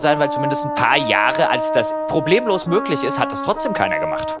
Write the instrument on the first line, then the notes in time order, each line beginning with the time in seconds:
trombone
0.00 D4
0.88 D#4
2.65 C#4
3.55 D#4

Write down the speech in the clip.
sein, weil zumindest ein paar Jahre, als das problemlos möglich ist, hat das trotzdem keiner gemacht.